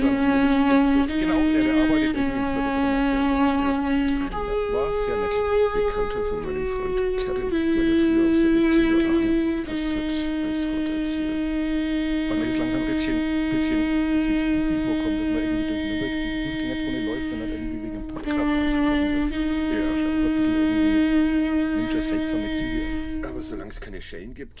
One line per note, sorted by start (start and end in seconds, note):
0.00 1.07 C#4
1.08 2.14 D#4
2.14 4.28 C#4
4.31 6.44 G#4
6.44 7.51 F#4
7.51 9.65 E4
9.66 18.23 D#4
18.24 19.31 D4
19.31 23.59 D#4